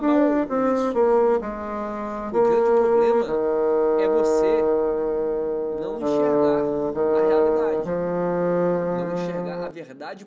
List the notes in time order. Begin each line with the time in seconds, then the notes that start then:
0.00 D4
0.49 C4
0.94 A#3
1.41 G#3
2.32 A#3
3.26 D#3
6.00 D3
6.94 D#3
7.84 F3